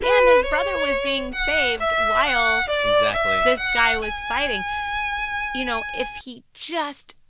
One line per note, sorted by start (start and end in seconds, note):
0.02 0.42 B4
0.42 1.31 C#5
1.32 1.76 F#5
1.79 2.24 E5
2.24 2.67 F#5
2.67 3.12 D5
3.12 3.56 E5
3.56 4.01 F#5
4.01 6.21 G#5